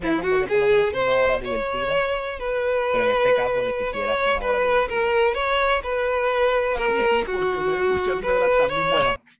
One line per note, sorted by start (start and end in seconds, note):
0.02 0.22 E4
0.22 0.46 F#4
0.48 0.93 G#4
0.93 1.40 C5
1.44 2.39 C#5
2.39 3.92 B4
3.92 4.40 C#5
4.40 4.88 B4
4.88 5.34 A#4
5.34 5.82 C#5
5.83 6.77 B4
6.77 7.24 A#4
7.26 8.22 F#4
8.23 8.69 B4
8.69 9.16 C#5